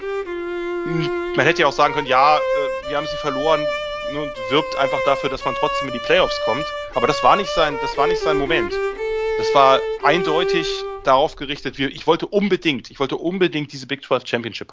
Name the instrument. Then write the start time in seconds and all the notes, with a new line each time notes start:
violin
0.00 G4
0.25 F4
1.81 A#4
2.05 C5
2.82 D5
4.34 C5
5.40 C#5
5.87 D5
6.93 C#5
7.43 D5
7.69 A#4
7.95 A4
8.20 G4
8.46 F4
8.69 G4
8.97 A4
10.00 G4